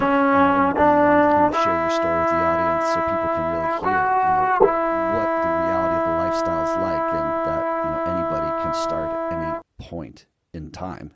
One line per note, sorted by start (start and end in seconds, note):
0.00 0.76 C#4
0.76 1.52 D4
1.52 3.83 E4
3.84 4.61 F#4
4.63 9.62 E4